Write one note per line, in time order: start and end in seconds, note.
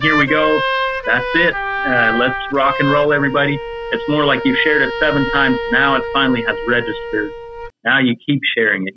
0.00 0.25 D5
0.26 1.03 C5
1.03 1.51 B4
1.51 2.54 G4
2.55 3.06 C5
3.09 7.70 A#4